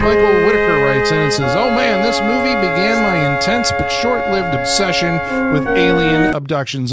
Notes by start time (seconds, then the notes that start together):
0.00 G#3 G#4 C5 D#5
1.39 C#4 C#5 F5
5.29 C4
5.65 A#3 C#4 F#5
6.01 D#4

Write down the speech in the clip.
Michael Whitaker writes in and says, Oh man, this movie began my intense but short lived obsession with alien abductions.